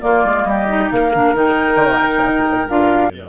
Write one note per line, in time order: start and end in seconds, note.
0.00 0.67 A#3
0.00 0.24 A#3
0.00 0.47 F4
0.00 0.44 D5
0.24 0.44 G#3
0.44 0.89 G3
0.44 0.93 G4
0.44 0.88 D#5
0.67 1.11 D#4
0.90 1.33 A#3
0.90 3.10 A#4
0.90 1.35 F5
1.14 1.34 D4
1.33 2.22 D#3
1.33 2.67 D#4
1.33 2.69 G5
2.22 2.66 D#4
2.68 3.10 D4
2.68 3.10 F4
2.68 3.10 F5